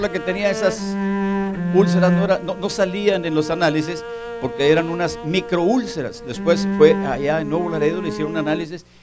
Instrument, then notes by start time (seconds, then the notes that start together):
cello
0.02 A#3
0.41 A3
0.77 G3
1.56 F3
2.29 A#3
6.35 G3
7.13 G#3